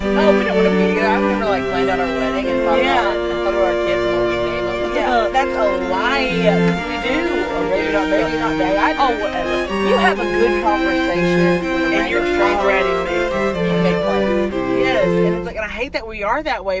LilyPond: <<
  \new Staff \with { instrumentName = "violin" } { \time 4/4 \tempo 4 = 124 d''2 b'4 e''4~ | e''4 c''4 d''2~ | d''2. c''4 | f''1 |
g''2.~ g''8 gis''8 | ais''4 gis''4 g''4 gis''4 | g''4 f''4 e''4 f''8 e''8 | d''2 c''2 | }
  \new Staff \with { instrumentName = "violin" } { \time 4/4 g'4 a'4 g'2~ | g'4 f'2.~ | f'1~ | f'4 a'4 ais'2~ |
ais'2. dis''4 | cis''4 c''2.~ | c''4. b'8 c''2~ | c''4 b'4 g'4 a'4 | }
  \new Staff \with { instrumentName = "viola" } { \time 4/4 b4 a8 d'4. c'4~ | c'2 ais2~ | ais2. c'4~ | c'2 d'8 dis'8 f'8 d'8 |
dis'2.~ dis'8 f'8 | g'4 f'4 e'4 f'4 | e'4 f'4 g'4 f'8 g'8 | a'4 g'8 f'8 e'4 f'4 | }
  \new Staff \with { instrumentName = "cello" } { \time 4/4 g4 fis4 g4 c4 | c'4 a4 ais2 | ais,2 ais2 | a4 f4 ais8 c'8 d'8 ais8 |
dis'4 dis4 dis'8 d'8 c'4 | g4 gis4 c'4 f4 | c'4 d'4 c'8 ais8 a8 g8 | f4 g4 c4 f4 | }
>>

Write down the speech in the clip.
Oh, we don't want to be together. I've never like planned out our wedding and thought Yeah. about it. And I thought about our kids and what we'd name them. Yeah, that's a lie. Because we do, or We maybe do, not. so- Maybe not. Maybe I oh, do. Oh, whatever. You have a good conversation with a and random stranger. already making. You've made plans. Yes, and it's like, and I hate that we are that way.